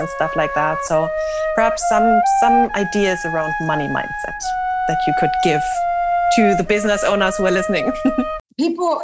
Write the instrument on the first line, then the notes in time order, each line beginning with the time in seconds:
flute
0.00 C#5
0.89 D#5
1.80 F5
2.22 G5
2.68 G#5
4.42 F#5
5.74 F5
6.65 D#5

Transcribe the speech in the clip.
and stuff like that. So perhaps some some ideas around money mindset that you could give to the business owners who are listening. people